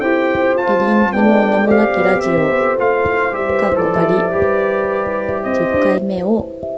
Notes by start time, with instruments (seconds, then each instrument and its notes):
0.00 tuba E4, trombone G4, horn C5, trumpet G5
0.55 tuba F4, trombone F4, trumpet A5
1.12 tuba B3, trombone D4, horn D5, trumpet G5
1.66 tuba A3, trombone G4, trumpet F5
1.95 tuba B3
2.20 tuba C4, horn C5, trumpet E5
2.50 tuba B3
2.78 tuba A3, trombone F4, trumpet F5
3.31 tuba G3, trombone G4, trumpet E5
3.75 tuba F3, trombone A4, trumpet D5
4.30 tuba G3, trombone G4, horn B4
5.43 tuba C4, horn C5, trumpet D#5
5.72 tuba D4